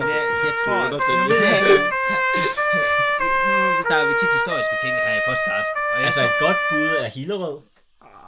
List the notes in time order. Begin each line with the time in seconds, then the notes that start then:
0.00 A#4
0.98 C5
1.28 D5
1.91 C5
2.56 D5
3.19 C5
3.84 A#4
4.49 D#5
5.74 D5